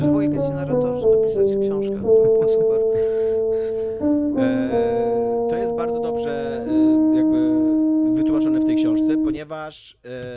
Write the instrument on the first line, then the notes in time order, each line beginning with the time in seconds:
tuba
0.00 D4
0.35 C#4
0.70 B3
1.01 A3
1.34 G3
2.03 A3
4.00 D4
4.35 C4
4.69 A#3
6.66 D#4